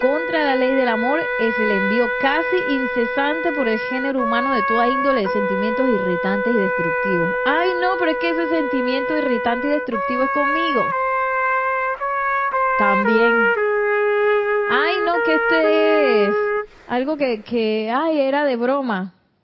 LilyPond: \new Staff \with { instrumentName = "trumpet" } { \time 4/4 \tempo 4 = 115 b'1~ | b'1 | cis''2 b'2~ | b'1~ |
b'2. cis''4~ | cis''4 c''2 cis''4 | c''4 ais'4 gis'2~ | gis'4 ais'4 gis'2 | }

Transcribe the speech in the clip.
Contra la ley del amor es el envío casi incesante por el género humano de toda índole de sentimientos irritantes y destructivos. Ay, no, pero es que ese sentimiento irritante y destructivo es conmigo. También. Ay, no, que este es algo que, que, ay, era de broma.